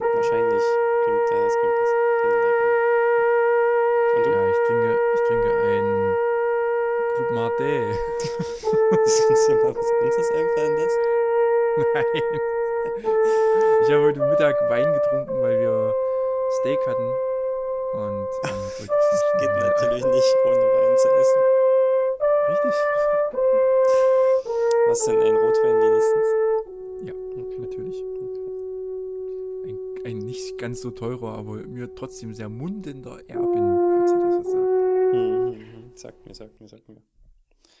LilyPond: \new Staff \with { instrumentName = "horn" } { \time 4/4 \tempo 4 = 54 ais'1~ | ais'2.~ ais'8. a'16~ | a'8. ais'2. a'16~ | a'8. d''4 c''2~ c''16~ |
c''4 d''4 c''2 | d''4 c''4 ais'8 a'4. | fis'1~ | fis'2 f'4 fis'4 | }